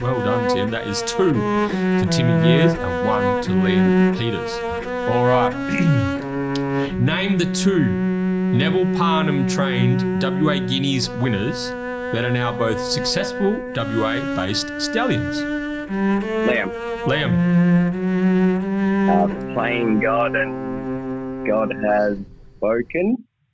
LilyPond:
\new Staff \with { instrumentName = "cello" } { \time 4/4 \tempo 4 = 87 b4 ais4 gis8 fis8 e4 | b4 fis4 ais4 b4 | cis'4 cis4 fis2~ | fis1 |
b1 | cis'4 d'2 g8 a8 | ais4 f4 fis4 g4 | c1 | }